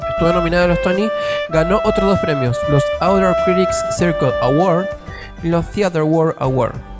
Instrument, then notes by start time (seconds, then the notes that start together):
clarinet
0.00 E5
0.51 C5
0.98 D5
1.49 E5
2.49 D5
2.99 E5
3.98 D5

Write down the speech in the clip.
Estuvo nominado a los Tony. Ganó otros dos premios: los Outer Critics Circle Award y los Theatre World Award.